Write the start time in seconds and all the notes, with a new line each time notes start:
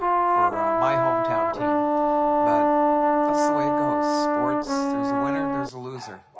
0.00 F4
0.52 E4
1.56 D4
4.66 C#4